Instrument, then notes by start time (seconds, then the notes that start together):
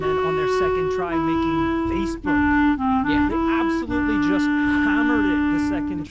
clarinet
0.00 F#4
1.08 E4
2.23 D4
2.77 C4
3.03 D4
3.29 E4
3.87 D4